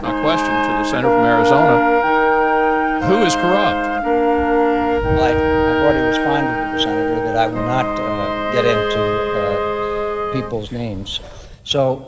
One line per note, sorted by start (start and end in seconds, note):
0.00 1.00 G#3
0.00 1.01 D#4
0.00 1.01 C5
0.00 1.02 G#5
1.01 2.01 A#3
1.01 2.01 D4
1.01 3.00 A#4
1.01 2.02 F5
2.02 3.02 D#3
2.02 4.01 D#4
2.02 3.00 G5
3.00 4.02 G#3
3.00 4.00 C5
3.00 5.00 F5
4.01 5.01 A#3
4.01 5.01 D4
4.01 7.52 A#4
5.01 7.51 D#3
5.01 8.52 D#4
5.01 7.52 G5
7.52 10.54 G#3
7.52 10.54 C5
7.52 10.52 D#5
8.52 10.52 G#4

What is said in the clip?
my question to the senator from Arizona who is corrupt? First of all, I, have already responded to the senator that I will not uh, get into uh, people's names. So